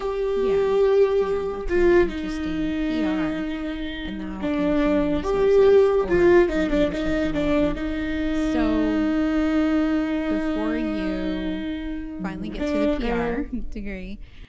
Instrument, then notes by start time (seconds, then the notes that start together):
viola
0.00 G4
1.69 F4
2.08 D#4
4.41 D4
5.23 G4
6.08 F4
6.48 D#4
6.70 D4
6.92 D#4
7.33 D4
7.75 D#4
12.58 D4
13.02 A#3